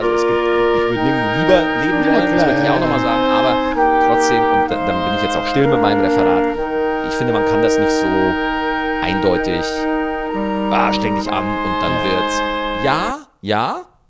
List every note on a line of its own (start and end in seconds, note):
0.00 0.94 A#3
0.00 0.93 F4
0.00 2.80 A#4
0.00 0.93 D5
0.94 1.88 D#4
0.94 5.63 D#4
0.94 2.82 G5
1.89 2.81 D4
2.80 3.74 C4
2.80 3.74 C5
2.80 3.77 G#5
3.74 4.67 A#3
3.74 4.69 G4
3.74 4.68 G5
4.68 5.62 G#3
4.68 5.63 C5
4.68 6.55 F5
5.62 6.54 A#3
5.62 6.56 D4
5.62 11.24 A#4
6.54 9.36 D#3
6.54 13.11 D#4
6.54 10.28 G5
9.37 10.30 D#4
10.28 11.24 G3
10.28 11.22 A#5
11.24 13.11 G#3
11.24 13.11 C5
11.24 13.11 G#5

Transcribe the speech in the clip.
Also es gibt, ich würde nirgendwo lieber leben Ja, wollen, klar, das möchte ich ja, auch nochmal ja. sagen, aber trotzdem, und da- dann bin ich jetzt auch still mit meinem Referat, ich finde, man kann das nicht so eindeutig, ah, streng dich an und dann Ja. wird's. Ja, ja,